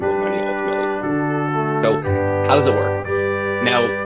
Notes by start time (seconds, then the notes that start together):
0.00 G3 D4 G4 B4
1.00 D3 F#4 A4
1.52 A3
2.02 G2 B3 D4 G4
3.04 G3 G4 B4 D5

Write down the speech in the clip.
more money ultimately. So, how does it work? Now,